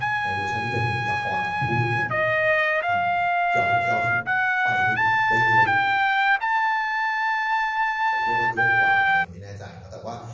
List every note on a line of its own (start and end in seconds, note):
0.00 2.10 G#5
2.10 2.81 D#5
2.81 4.24 F5
4.25 4.95 F#5
4.95 5.66 A5
5.66 6.38 G5
6.40 8.54 A5
8.56 9.25 G5